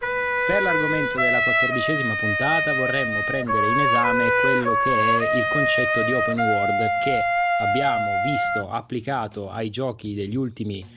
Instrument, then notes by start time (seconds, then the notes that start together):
trumpet
0.01 B4
1.17 E5
1.72 D#5
3.47 C#5
4.03 B4
4.63 C#5
5.19 D#5
6.37 F5